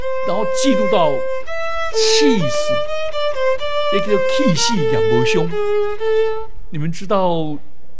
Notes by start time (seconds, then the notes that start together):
0.00 C5
1.46 E5
1.92 A4
2.39 D5
2.87 D#5
3.12 D5
3.34 C5
3.59 D5
4.06 C5
4.55 A#4
4.76 A4
5.50 G#4
5.98 A4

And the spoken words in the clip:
然后嫉妒到气死，这个气系养不凶。你们知道